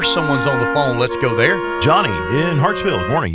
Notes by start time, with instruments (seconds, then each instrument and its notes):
0.00 bassoon A#3, clarinet C#4, oboe F4, flute A#4
1.06 clarinet F4, oboe A#4, flute C#5
1.62 bassoon G#3
2.13 bassoon F#3, clarinet F#4
2.66 oboe C5, flute D#5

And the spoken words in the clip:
Someone's on the phone. Let's go there. Johnny in Hartsville. Good morning.